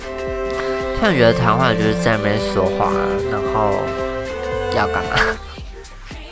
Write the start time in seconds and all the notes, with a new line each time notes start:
0.00 C4 G4 C5 E5
1.08 F3 A4 D5
2.15 G3 G4 B4
3.21 C4 C5 E5
4.29 B3 A4 F#5
4.82 A3